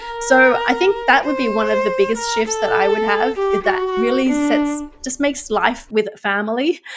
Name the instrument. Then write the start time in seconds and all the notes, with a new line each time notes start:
violin
0.00 A#4
1.22 C5
2.14 A#4
2.45 A4
3.35 G4
3.64 F#4
4.27 D4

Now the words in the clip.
So i think that would be one of the biggest shifts that i would have that really sets just makes life with family